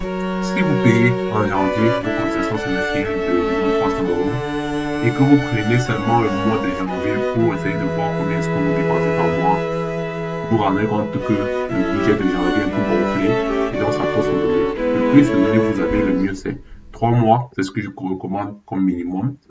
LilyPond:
<<
  \new Staff \with { instrumentName = "violin" } { \time 4/4 \tempo 4 = 118 cis''2. d''4 | e''4 fis''4 e''2 | fis''1~ | fis''4. dis''4 e''4.~ |
e''1~ | e''2 dis''4 e''4 | fis''4 e''2 d''4 | a'4 b'4 cis''4 b'4 | }
  \new Staff \with { instrumentName = "violin" } { \time 4/4 ais'2. b'4 | a'1~ | a'2.~ a'8 cis''8~ | cis''4. b'2~ b'8~ |
b'1~ | b'2. a'8 g'8 | fis'4 b'4 a'8 g'8 fis'4~ | fis'4 e'2. | }
  \new Staff \with { instrumentName = "viola" } { \time 4/4 fis'1 | e'4 d'4 cis'2 | d'2.~ d'8 cis'8~ | cis'4. fis'4 gis'4.~ |
gis'1~ | gis'2 fis'4 e'4 | d'2 cis'4 d'4~ | d'8 cis'8 b4 a4 b4 | }
  \new Staff \with { instrumentName = "cello" } { \time 4/4 fis2. b8 cis'8 | d'8 cis'8 d'4 a2 | d2~ d8 d'4 ais8~ | ais4. b4 e4.~ |
e1~ | e2 b4 cis'4 | d'4 g4 a4 d4~ | d4 gis4 a4 gis4 | }
>>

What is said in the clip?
si vous payez en janvier vos cotisations semestrielles de, disons, 300 euros et que vous prenez seulement le mois de janvier pour essayer de voir combien est-ce que vous dépensez par mois, vous vous rendrez compte que le budget de janvier est un peu gonflé et donc ça faut se donner. Le plus de données vous avez, le mieux c'est. 3 mois, c'est ce que je recommande comme minimum.